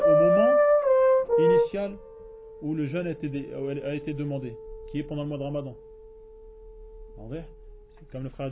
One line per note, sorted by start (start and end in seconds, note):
0.00 0.83 D5
0.83 1.24 C5
1.28 1.69 A#4
1.69 8.34 A4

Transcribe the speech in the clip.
au moment initial où le jeûne a été, demandé, qui est pendant le mois de Ramadan. Comme le frère